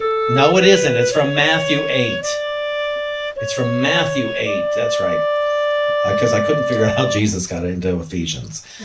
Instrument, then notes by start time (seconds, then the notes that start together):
clarinet
0.00 A4
0.57 B4
1.12 C#5
2.22 D5
3.36 C#5
4.44 D5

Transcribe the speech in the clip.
no, it isn't. It's from Matthew 8. It's from Matthew 8. That's right. Because uh, I couldn't figure out how Jesus got into Ephesians.